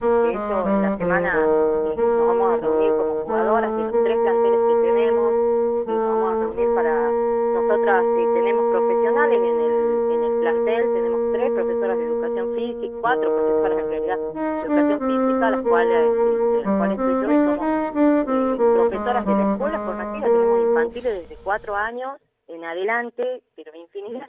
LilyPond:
\new Staff \with { instrumentName = "bassoon" } { \time 4/4 \tempo 4 = 92 ais8 gis8 g8 f8 dis4 ais4 | dis4 a4 ais2~ | ais4 a4 ais2~ | ais1~ |
ais1 | dis2 dis'8 d'8 c'4 | ais4. g8 c'8 d'8 dis'8 d'8 | c'8 ais8 gis8 g8 gis4 ais4 | }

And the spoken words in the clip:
De hecho, en la semana eh, nos vamos a reunir como jugadoras de los tres planteles que tenemos. eh, nos vamos a reunir para nosotras eh, tenemos profesionales en el en el plantel, tenemos tres profesoras de educación física, cuatro profesoras en realidad de educación física, las cuales entre las cuales estoy yo y somos eh, profesoras de la escuela formativa, tenemos infantiles desde cuatro años en adelante, pero infinidad